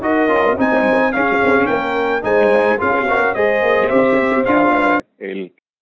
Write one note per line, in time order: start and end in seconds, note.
0.00 0.27 D#4
0.00 0.28 F#4
0.00 0.58 A#4
0.00 0.57 D#5
0.27 0.55 C#4
0.27 0.56 F4
0.57 1.14 C4
0.57 1.13 D#4
0.57 1.14 C5
0.57 1.12 G#5
1.12 2.22 C#4
1.12 1.41 C#4
1.12 1.68 G#4
1.12 1.66 F5
1.42 1.66 C4
1.66 2.22 A#3
1.66 2.23 A#4
1.66 2.21 G5
2.22 2.78 G#3
2.22 2.77 D#4
2.22 2.78 C5
2.22 2.79 G#5
2.77 3.35 C#4
2.77 3.05 F4
2.77 3.06 G#4
2.77 3.34 F5
3.07 3.35 F#4
3.07 3.34 A#4
3.34 3.61 G#3
3.34 3.89 G#4
3.34 4.72 C5
3.34 3.88 D#5
3.61 3.89 A#3
3.88 4.45 C4
3.88 4.45 G4
3.88 4.44 E5
4.45 5.00 D4
4.45 5.00 F4
4.45 5.00 F5
4.72 5.00 B4